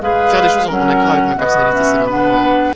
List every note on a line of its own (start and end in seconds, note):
0.00 0.68 G#3
0.00 0.69 G#4
0.00 0.66 B4
0.00 0.69 F5
0.66 1.37 F#3
0.66 1.36 C#4
0.66 1.34 A#4
0.66 1.38 F#5
1.36 1.70 B3
1.36 2.73 B3
1.36 2.05 F#4
1.36 1.72 D#5
1.72 2.06 C#4
1.72 2.07 E5
2.06 2.73 D4
2.06 2.73 B4
2.06 2.73 F#5